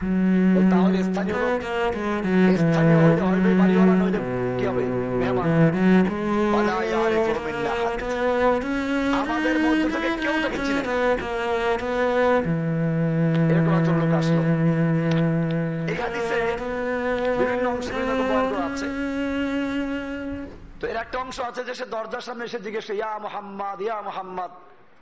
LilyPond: \new Staff \with { instrumentName = "cello" } { \time 4/4 \tempo 4 = 94 fis2 b8 ais8 gis8 fis8 | e4 fis4. b,4.~ | b,8 e8 fis8 gis4 a4 ais8~ | ais8 b4 cis'4 dis'4 e'8 |
dis'8 cis'8 b8 ais4 b4 e8~ | e1~ | e4 ais4 b2 | c'4 cis'2. | }